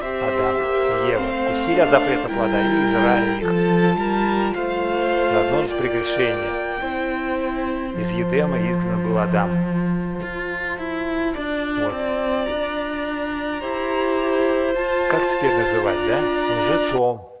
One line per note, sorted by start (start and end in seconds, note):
0.00 0.57 C4
0.00 1.16 G4
0.00 2.28 C5
0.00 1.14 E5
0.61 1.17 A#3
1.15 2.30 A3
1.15 1.71 C4
1.15 2.27 F5
1.71 2.26 D4
2.26 3.42 G3
2.26 3.39 E4
2.26 3.40 A#4
2.26 3.41 G5
3.39 3.96 F3
3.39 6.79 F4
3.39 3.96 A4
3.39 4.54 A5
3.96 4.52 G3
3.96 4.54 A#4
4.54 5.67 A3
4.54 5.67 C5
4.54 5.67 F5
5.67 6.81 A#3
5.67 6.80 D5
5.67 7.95 G5
6.80 7.94 C4
6.80 7.93 E4
6.80 11.33 C5
7.93 10.20 F3
7.93 13.59 F4
7.93 12.44 A5
10.22 10.78 F4
10.78 11.34 E4
11.33 11.90 D4
11.33 13.59 D5
11.90 12.47 C4
12.44 13.62 D4
12.44 14.71 A#5
13.60 14.75 E4
13.60 14.72 G4
13.60 15.86 C5
14.72 16.99 F4
14.72 15.85 F4
14.72 15.86 A5
15.85 16.98 D4
15.85 16.99 D5
15.85 16.99 A#5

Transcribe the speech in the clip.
Адам, Ева, вкусили от запрета плода и из рая их. Заодно лишь прегрешение. Из Едема изгнан был Адам. Вот. Как теперь называть, да? Лжецом.